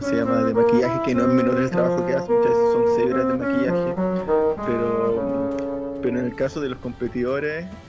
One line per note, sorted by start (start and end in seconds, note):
0.00 0.24 C#4
0.24 0.52 C4
0.54 0.82 A#3
0.82 1.10 E4
1.13 1.70 C4
1.70 2.26 F3
2.26 3.09 A#3
3.09 3.37 C4
3.40 3.66 C#4
3.66 3.95 F3
3.95 4.24 F#3
4.26 4.54 D#3
4.56 5.13 G#3
5.13 6.27 C#3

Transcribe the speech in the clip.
se llama?, de maquillaje, que no es menor el trabajo que hace, muchas veces son 6 horas de maquillaje. Pero, pero en el caso de los competidores